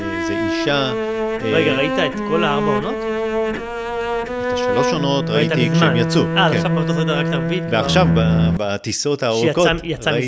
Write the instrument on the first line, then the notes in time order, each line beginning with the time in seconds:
cello
0.00 E4
0.69 A3
1.40 C4
2.13 G#3
2.82 A3
3.56 A#3
4.26 B3
4.96 E3
7.86 E2